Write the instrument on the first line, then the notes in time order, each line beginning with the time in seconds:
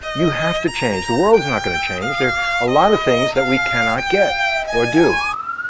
violin
0.02 D#5
0.67 A#5
1.33 G5
2.02 F5
2.67 D#5
3.34 F5
3.97 G5
4.67 G#5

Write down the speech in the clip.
You have to change. The world's not going to change. There are a lot of things that we cannot get or do.